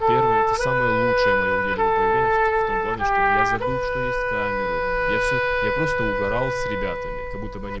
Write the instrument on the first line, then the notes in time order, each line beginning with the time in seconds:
oboe
0.00 A4
0.58 B4
1.77 A4
2.98 G4
3.59 B4